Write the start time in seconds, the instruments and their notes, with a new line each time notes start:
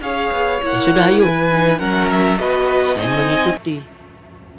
0.00 cello C#4, viola G#4, violin C#5 F5
0.31 cello B3
0.61 cello A#3, viola E4, violin F#5
1.19 cello E3, violin B4 G#5
1.51 viola D#4
1.78 cello F#3, viola C#4, violin A#4 F#5
2.10 violin E5
2.38 cello B3, viola F#4, violin B4 D#5
2.96 cello C4, viola D#4, violin D#5 G#5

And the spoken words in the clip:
Ya sudah yuk. Saya mengikuti